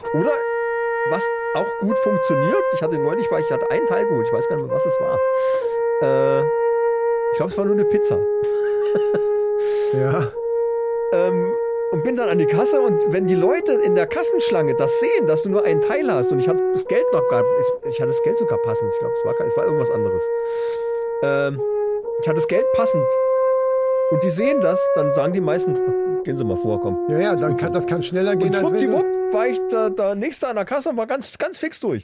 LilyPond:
\new Staff \with { instrumentName = "horn" } { \time 4/4 \tempo 4 = 64 ais'2 c''4 ais'4~ | ais'4 c''4 ais'2 | gis'2. ais'4~ | ais'4 gis'4 fis'8 gis'8 ais'4~ |
ais'8 gis'8 fis'4 b'4 ais'4~ | ais'2. gis'8 ais'8 | c''2 cis''4 fis'4 | f'2 fis'2 | }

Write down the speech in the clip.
Oder was auch gut funktioniert, ich hatte neulich, war ich hatte einen Teil geholt, ich weiß gar nicht mehr, was es war. Äh, ich glaube, es war nur eine Pizza. Ja. Ähm, und bin dann an die Kasse und wenn die Leute in der Kassenschlange das sehen, dass du nur einen Teil hast und ich hatte das Geld noch gar, ich hatte das Geld sogar passend, ich glaube, es war, es war irgendwas anderes. Ähm, ich hatte das Geld passend. Und die sehen das, dann sagen die meisten, "Ach, gehen Sie mal vor, komm. Ja, ja, dann kann, das kann schneller gehen, Und als wenn du, schwuppdiwupp war ich da, da nächste an der Kasse und war ganz, ganz fix durch.